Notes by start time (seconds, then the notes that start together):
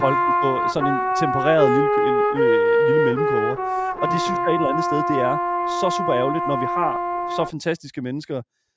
0.00 F4
0.80 F#4
1.57 G#4
2.35 A#4
3.15 G#4
3.56 F#4
3.97 F4